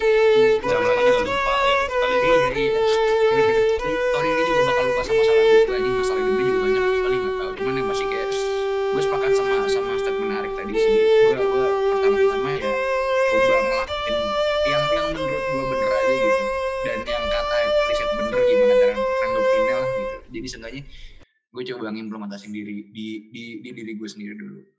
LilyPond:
\new Staff \with { instrumentName = "violin" } { \time 4/4 \tempo 4 = 95 a'4 b'4 cis''4 b'4 | a'2 b'2 | a'4 fis'2. | g'1~ |
g'4 a'4 g'2 | c''2 d''2 | c''2. d''4~ | d''4 b'4 c''2 | }